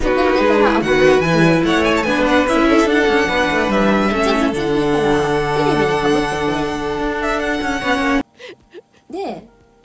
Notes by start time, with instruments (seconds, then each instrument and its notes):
0.00 cello B3, viola D#4, violin F#4 B4
0.21 cello A#3
0.39 cello G#3, violin G#4
0.65 viola E4
0.81 cello D#3, viola F#4, violin B4 F#5
1.20 cello E3, viola E4, violin G#5
1.63 cello A3, violin C#5 F#5
1.84 violin G#5
1.96 violin A5
2.03 cello B3, viola D4, violin B4 G#5
2.25 violin F#5
2.46 cello C#4, viola E4, violin E5
2.69 violin A4
2.86 cello D4, viola D4, violin F#5
3.07 cello C#4
3.28 cello B3, violin B4
3.50 cello A3
3.68 cello G3, violin E5
4.12 cello A3, viola C#4, violin A4
4.52 cello D3, viola D4, violin F#5
6.98 cello D4
7.22 violin E5
7.39 violin F#5
7.61 cello C#4
7.80 cello B3, viola C#4, violin C#5
7.98 cello A#3